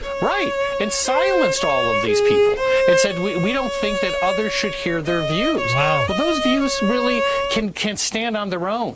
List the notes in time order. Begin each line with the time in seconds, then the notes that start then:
0.03 C#5
1.04 C5
1.55 C#5
2.06 G#4
2.56 C5
3.08 C#5
5.05 D#5
5.57 C#5
6.07 D#5
6.59 C#5